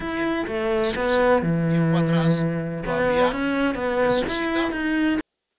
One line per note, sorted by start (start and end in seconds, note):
0.00 0.46 E4
0.47 0.94 A3
0.95 1.42 B3
1.42 2.83 E3
2.85 3.32 B3
3.32 3.74 C#4
3.74 4.22 B3
4.28 4.71 E4
4.71 5.19 D#4